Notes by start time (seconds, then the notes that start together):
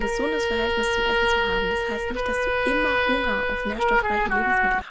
0.00 A#4
2.15 B4
3.78 A#4
4.02 G#4
4.29 F#4